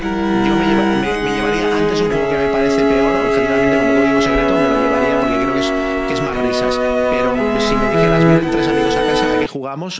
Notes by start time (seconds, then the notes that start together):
0.00 G3 E4 A#4 F#5
1.04 G#3 D#4 G#4
2.09 C#4 E5
4.24 B3
5.28 A#3 F#4
6.32 B3 D#5
7.34 G#3 G#4 E5
7.92 E3 E4
8.42 B3 A4 F#5
8.97 D#4